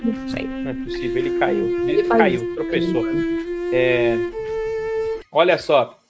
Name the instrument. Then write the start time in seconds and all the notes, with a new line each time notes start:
viola
0.00 C4
0.87 F4
2.58 E4
3.44 F4
4.32 A4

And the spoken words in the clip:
Não sei. Não é possível, ele caiu. Ele caiu, isso, tropeçou. É, Olha só.